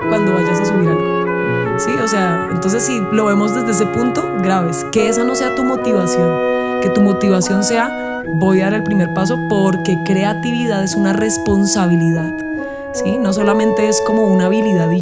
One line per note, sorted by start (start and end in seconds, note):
0.00 0.83 E3
0.00 0.42 E4
0.00 2.08 G#4
0.00 0.82 B4
0.43 0.84 D4
0.84 1.66 F3
0.84 5.77 C#4
0.84 1.25 C#5
1.26 1.65 B4
1.65 2.49 F#3
1.65 2.47 A4
2.08 3.27 F#4
2.48 4.96 C#3
2.48 4.94 G#4
3.27 4.92 F4
4.95 5.78 A#3
4.95 7.41 F#4
4.95 5.75 E5
5.75 7.41 B3
5.75 8.23 B3
5.75 7.40 D#5
7.41 8.22 D#4
7.41 12.54 B4
7.41 8.24 F#5
8.22 10.90 E3
8.22 15.00 E4
8.22 13.37 G#5
10.90 12.13 E4
12.15 12.56 D#4
12.57 12.94 C#4
12.57 15.00 C#5
12.94 13.35 B3
13.39 15.00 A3
13.39 15.00 A5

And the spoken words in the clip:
cuando vayas a subir algo. Sí, o sea, entonces si lo vemos desde ese punto, graves, que esa no sea tu motivación, que tu motivación sea voy a dar el primer paso porque creatividad es una responsabilidad. ¿Sí? No solamente es como una habilidad y